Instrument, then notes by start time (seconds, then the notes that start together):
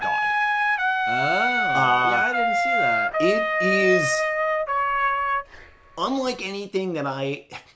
trumpet
0.00 G#5
0.78 F#5
2.32 F5
3.13 D#5
4.66 C#5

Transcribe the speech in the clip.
God. oh, Uh, yeah, I didn't see that. It is unlike anything that I.